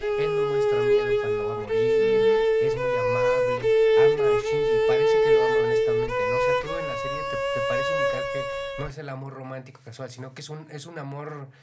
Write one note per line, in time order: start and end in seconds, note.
0.00 1.67 G#4
1.67 2.76 A4
2.76 3.60 B4
3.62 4.17 A4
4.17 4.43 G#4
4.43 6.08 A4
6.08 6.63 B4
6.66 8.88 C#5